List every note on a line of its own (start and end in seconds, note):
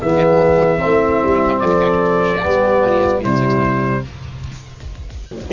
0.00 0.83 E3
0.00 0.78 B3
0.00 0.81 G#4
0.00 1.59 E5
0.78 1.23 A3
0.78 2.40 C4
0.84 1.61 E4
1.23 1.61 G3
1.59 2.42 F3
1.59 2.42 A4
1.59 3.21 D5
2.42 3.24 G3
2.42 3.22 B3
2.42 2.82 G4
2.85 3.19 F4
3.19 4.06 C3
3.19 4.04 G3
3.19 4.00 E4
3.19 4.05 C5